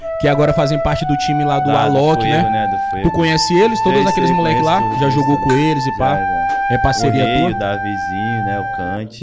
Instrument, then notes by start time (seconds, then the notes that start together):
flute
0.00 E5
1.00 F#5
2.01 G5
3.00 A5
6.00 G5
6.99 F5
7.50 G5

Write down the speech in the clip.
que agora fazem parte do time lá do Lá Alok, Fuego, né? Do Fuego. Tu conhece eles, todos Sei, aqueles moleques lá? conheço, já jogou todos. com eles e pá? Já, já. É parceria o Rei, tua? o Davizinho, né? O Kant.